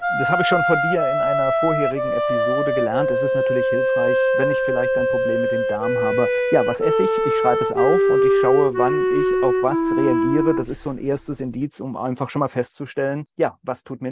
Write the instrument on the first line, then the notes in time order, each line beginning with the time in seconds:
clarinet
0.00 F5
0.96 E5
1.94 D5
2.89 C5
5.80 B4
6.78 A4
7.74 G4
8.71 F#4
9.67 E4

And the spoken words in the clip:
Das habe ich schon von dir in einer vorherigen Episode gelernt. Es ist natürlich hilfreich, wenn ich vielleicht ein Problem mit dem Darm habe. Ja, was esse ich? Ich schreibe es auf und ich schaue, wann ich auf was reagiere. Das ist so ein erstes Indiz, um einfach schon mal festzustellen, ja, was tut mir